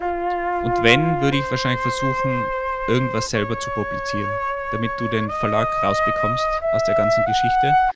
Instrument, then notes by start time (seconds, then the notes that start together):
flute
0.00 F4
1.31 C5
3.33 C#5
5.28 D#5
6.61 E5
7.25 F#5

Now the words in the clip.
Und wenn, würde ich wahrscheinlich versuchen, irgendwas selber zu publizieren, damit du den Verlag rausbekommst aus der ganzen Geschichte.